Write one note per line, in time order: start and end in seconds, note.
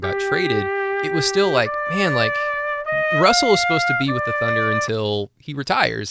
0.02 1.64 G4
1.64 2.85 D5
2.85 3.24 D#5
3.24 4.05 F5
4.07 4.88 D5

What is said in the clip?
got traded, it was still like, man, like Russell is supposed to be with the Thunder until he retires.